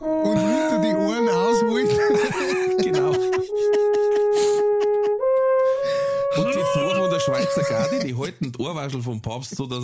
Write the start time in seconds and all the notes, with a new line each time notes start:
0.01 D#4
1.15 A#4
1.71 G#4
2.34 F#4
3.48 G#4
5.19 C5
5.75 C#5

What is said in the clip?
Und hinter die Ohren ausholt. Genau. Und die zwei von der Schweizer Garde, die halten die Ohrwaschel vom Papst so, dass